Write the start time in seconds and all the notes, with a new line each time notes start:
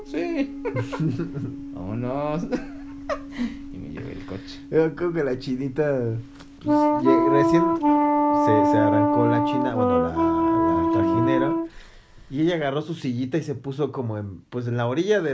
0.00 C#4
6.63 D4
7.01 E4
7.79 D4
9.72 B3
10.12 E4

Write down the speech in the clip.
Sí. Vámonos. y me llevé el coche. Yo creo que la chinita, pues, recién se, se arrancó la china, bueno, la, la. Y ella agarró su sillita y se puso como en, pues en la orilla de